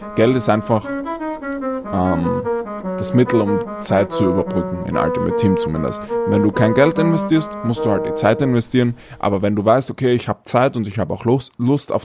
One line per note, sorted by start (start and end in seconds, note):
0.00 0.82 G#3
0.82 1.03 C#4
1.04 1.18 E4
1.18 1.39 D#4
1.41 1.60 C#4
1.60 1.80 C4
1.84 2.03 G#3
2.03 2.21 C#4
2.21 2.42 B3
2.43 2.64 A#3
2.64 2.82 G#3
2.82 3.23 F#3
3.24 3.45 B3
3.45 3.65 A#3
3.65 3.85 G#3
3.87 4.08 F#3
4.08 4.44 E3
4.44 4.85 F#3
4.91 5.28 B3
5.28 5.69 A#3
5.72 6.07 G#3
6.07 6.48 A#3
6.53 6.93 B3
6.94 7.32 G3
7.32 7.73 G#3
7.74 8.56 D#3